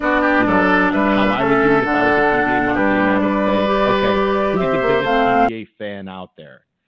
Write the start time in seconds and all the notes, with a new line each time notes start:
0.00 B3 D4 F#4 D5
0.21 G4
0.46 F#3 A4
0.91 G3 B4 E5
1.36 A3 C#4 A4
1.84 D3 D4 F#5
2.74 G3 G4 B4
3.19 B4 D5
3.66 G4
4.56 C4 C5 E5
4.82 A#3
5.02 A3 C4 F5